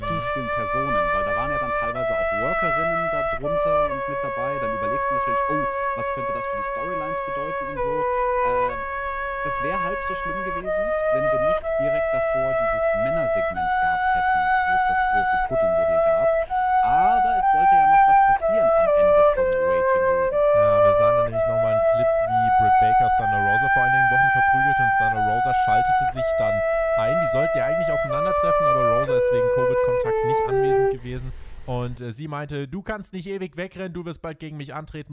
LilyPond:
\new Staff \with { instrumentName = "flute" } { \time 4/4 \tempo 4 = 62 d''2 e''4. d''8 | cis''1 | b'4 cis''2 dis''4 | e''2 fis''2 |
e''4 fis''4 g''4 e''8 d''8 | c''4 d''4 e''4 fis''4 | g''2 fis''4 e''4~ | e''4 d''4 b'4 a'8 g'8 | }